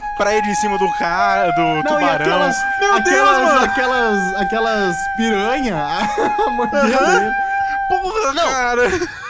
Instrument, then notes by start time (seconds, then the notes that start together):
flute
0.00 G#5
1.17 F5
1.73 G5
5.74 G#5
6.90 G5